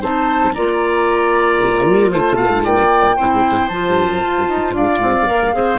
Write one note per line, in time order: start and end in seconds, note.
0.00 0.54 C4
0.00 0.55 D#4
0.00 0.53 C5
0.00 0.53 A5
0.53 2.11 A#3
0.53 3.18 F4
0.53 2.11 D5
0.53 2.11 A#5
2.11 2.64 A3
2.11 2.36 C5
2.11 2.65 A5
2.36 2.62 F5
2.64 3.17 A#3
2.64 3.16 D5
2.64 3.68 G5
3.16 3.69 C4
3.16 3.70 E4
3.16 4.74 C5
3.68 4.22 F3
3.68 5.25 F4
3.68 4.73 A5
4.22 4.48 F4
4.48 4.72 D#4
4.72 4.99 D4
4.72 5.55 D5
4.72 5.78 F5
5.01 5.28 C4
5.25 5.53 A#3
5.25 5.51 A#4
5.52 5.78 C4
5.52 5.78 G#4
5.52 5.78 C5